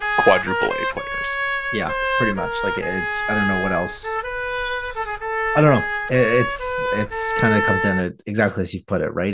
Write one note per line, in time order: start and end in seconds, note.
0.00 0.44 G#4
0.46 0.69 A#4
0.69 0.93 C5
0.96 1.87 C#5
1.87 2.34 C5
2.36 2.80 A#4
2.80 3.98 G#4
4.03 4.23 A4
4.23 4.94 B4
4.95 5.05 A4
5.05 5.17 G#4
5.20 5.64 A4
5.64 6.11 G#4
6.12 6.59 C#5
6.59 7.06 B4
7.10 8.03 A4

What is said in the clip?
quadruple A players. Yeah, pretty much. Like it's I don't know what else. I don't know. It's it's kind of comes down to exactly as you've put it, right?